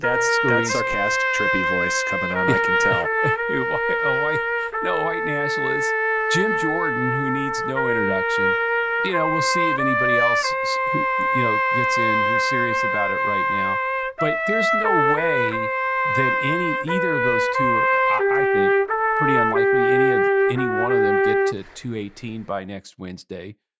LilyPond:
\new Staff \with { instrumentName = "trumpet" } { \time 4/4 \tempo 4 = 89 ais'4 c''2~ c''8 ais'8~ | ais'8 a'8 ais'2 a'4~ | a'2.~ a'8 ais'8~ | ais'4. c''4 d''4 c''8~ |
c''1~ | c''4 e''4 a'8 b'8 c''4~ | c''4 b'4 c''4 g'4 | a'4 g'4. fis'8 g'4 | }